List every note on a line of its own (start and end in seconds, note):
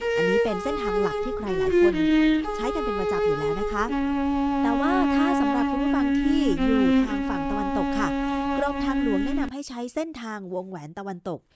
0.00 0.47 A#4
0.47 1.45 G#4
1.47 1.70 F#4
1.70 1.92 F4
1.92 2.41 D#4
2.44 3.88 G#4
3.88 6.57 C#4
6.57 7.05 C4
7.08 9.49 C#4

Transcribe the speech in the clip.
อันนี้เป็นเส้นทางหลักที่ใครหลายคนใช้กันเป็นประจำอยู่แล้วนะคะแต่ว่าถ้าสำหรับคุณผู้ฟังที่อยู่ทางฝั่งตะวันตกค่ะกรมทางหลวงแนะนำให้ใช้เส้นทางวงแหวนตะวันตก